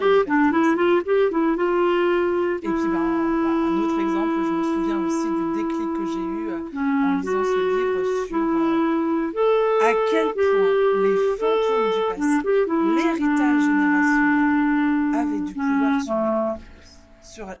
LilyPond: \new Staff \with { instrumentName = "clarinet" } { \time 4/4 \tempo 4 = 116 g'8 d'8 e'8 f'8 g'8 e'8 f'4~ | f'4 e'2.~ | e'1~ | e'4 cis'4 fis'2 |
e'2 a'2 | g'2 a'4. d'8 | g'8 e'4 d'2~ d'8~ | d'2 cis'4 a4 | }